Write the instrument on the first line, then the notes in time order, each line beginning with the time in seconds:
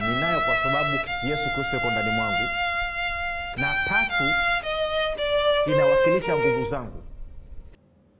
violin
0.00 E5
1.06 F5
3.57 G5
4.09 F5
4.62 D#5
5.17 D5
5.67 C5
6.21 A#4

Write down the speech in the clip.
ninayo kwa sababu yesu kristo yuko ndani mwangu. Na tatu inawakilisha nguvu zangu.